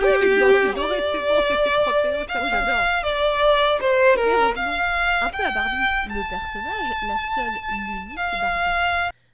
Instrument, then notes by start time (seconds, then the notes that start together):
violin
0.00 G4
0.75 D5
2.28 F5
3.03 D5
3.80 C5
4.16 A#4
4.56 F5
5.32 G5
6.09 A5
8.16 F5